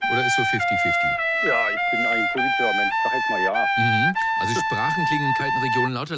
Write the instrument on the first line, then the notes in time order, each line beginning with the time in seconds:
trumpet
0.01 G5
0.59 F5
1.18 E5
1.76 F5
2.36 G5
2.91 A5
3.53 G5
4.14 A5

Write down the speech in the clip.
Oder ist so 50-50? Ja, ich bin ein positiver Mensch. Ich sage jetzt mal ja. Mhm. Also Sprachen klingen in kalten Regionen lauter.